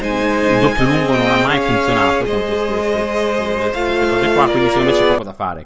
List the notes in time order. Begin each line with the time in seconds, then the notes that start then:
0.00 G#3 D#4 C5 G#5
0.76 C4 G#4 D#5
1.11 G5
1.48 C#4 C#5 F5
2.25 G#3 C5 D#5
3.73 A3 F4 F5
4.45 A#3 A#4 D5
4.82 B3 G#4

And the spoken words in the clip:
il doppio lungo non ha mai funzionato contro queste cose qua, quindi secondo me c'è poco da fare.